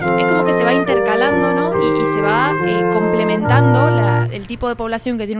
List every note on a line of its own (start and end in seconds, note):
0.00 0.86 F3
0.00 0.83 C4
0.00 0.87 A4
0.00 0.43 F5
0.44 0.85 D#5
0.83 1.30 G3
0.83 1.26 A#3
0.83 2.14 A#4
0.83 1.71 D5
1.29 1.73 F3
1.29 1.71 D4
1.71 2.58 D#3
1.71 2.56 G4
1.71 3.43 C5
2.14 2.35 A4
2.35 2.57 G4
2.57 3.44 F3
2.57 2.99 F4
2.57 3.43 A4
2.99 3.39 D#4
3.39 4.31 A#2
3.39 4.25 D4
3.39 4.30 F4
3.39 4.29 A#4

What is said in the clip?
es como que se va intercalando, ¿no? Y, se va eh, complementando el tipo de población que tiene